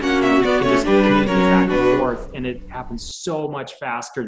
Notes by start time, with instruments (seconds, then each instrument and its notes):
0.00 cello A#3, viola C#4, violin F#4 F#5
0.21 violin E5
0.43 viola B3, cello B3, violin D5
0.61 cello A3, viola C#4, violin C#5
0.83 cello G3, viola D4, violin G4 B4
1.07 violin B4
1.26 cello F#3, viola C#4, violin A#4 C#5
1.67 cello B2, viola D4, violin F#4 B4